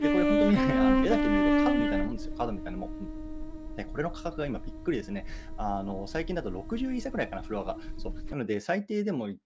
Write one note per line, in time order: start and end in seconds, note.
0.00 0.52 D4
0.55 1.06 C4
1.09 2.12 D4
2.12 8.33 D#4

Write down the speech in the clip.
で、これ本当に、ね、あの絵だけ見るとカードみたいなもんですよ、カードみたいなもん。うんで、これの価格が今びっくりですね。あの、最近だと60イーサくらいかな、フロアが。そう。なので、最低でも